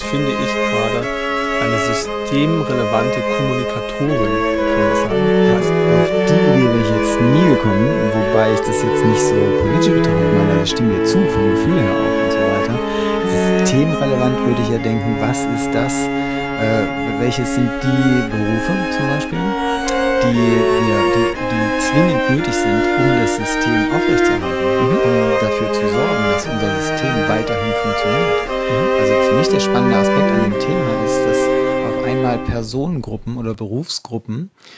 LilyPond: <<
  \new Staff \with { instrumentName = "violin" } { \time 4/4 \tempo 4 = 59 dis''4 e''4 dis''2 | cis''4 d''2~ d''8 cis''8~ | cis''8 b'2 a'4 cis''8~ | cis''8 dis''2 f''4.~ |
f''4. fis''8 gis''4 fis''4 | ais''4 gis''8. g''16 f''4 g''8 f''8 | dis''4. f''8 g''4 f''4 | dis''4 d''4 c''2 | }
  \new Staff \with { instrumentName = "violin" } { \time 4/4 c''4 cis''4 c''2 | cis''8 b'8 a'8 gis'8 a'8 b'4. | a'4. gis'4 e'4.~ | e'8 a'4 gis'2~ gis'8~ |
gis'2. ais'8 c''8 | cis''4 c''4 ais'2 | c''4. d''8 dis''4 d''4 | c''4 b'4 g'2 | }
  \new Staff \with { instrumentName = "viola" } { \time 4/4 gis'1 | e'4 fis'4. e'4. | fis'16 g'16 fis'4 e'8 d'8 cis'4.~ | cis'4. c'4 cis'4.~ |
cis'2 dis'4 cis'4 | fis'8 f'8 dis'4 f'4 dis'8 f'8 | g'4 gis'4 ais'4. gis'8 | g'4.~ g'16 f'16 dis'2 | }
  \new Staff \with { instrumentName = "cello" } { \time 4/4 gis4 cis'4 gis2 | a8 gis8 fis8 e8 fis8 gis4 a8~ | a8 d4 e4 a,4 a8~ | a8 gis8 fis8 gis4 cis4.~ |
cis4 cis'4 c'4 ais4 | a8 ais8 c'4 d'4 dis'4 | c'8 ais8 gis4 dis4 ais4 | c'4 g4 c2 | }
>>